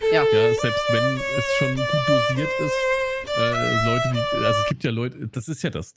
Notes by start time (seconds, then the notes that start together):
0.01 A4
0.58 D5
1.16 C#5
1.76 D5
2.36 C5
3.26 D5
3.52 E5
4.14 D5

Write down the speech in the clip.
Ja. Ja, selbst wenn es schon gut dosiert ist. Äh, Leute, die, also es gibt ja Leute, das ist ja das.